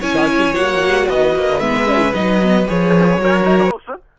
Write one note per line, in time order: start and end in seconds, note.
0.00 0.54 C#4
0.00 0.54 E4
0.00 1.06 C#5
0.00 0.54 G#5
0.54 1.07 A#3
0.54 1.60 F#4
0.54 1.08 F#5
1.07 1.35 B3
1.07 3.20 B4
1.07 1.59 D#5
1.35 1.59 A#3
1.59 2.12 G#3
1.59 1.86 B3
1.59 2.12 E5
1.86 2.12 C#4
2.14 2.67 F#3
2.14 2.40 D#4
2.14 2.67 D#5
2.42 2.66 B3
2.66 3.17 F3
2.66 3.19 G#4
2.66 3.71 C#5
3.17 3.70 F#3
3.17 3.71 F#4
3.17 3.71 A#4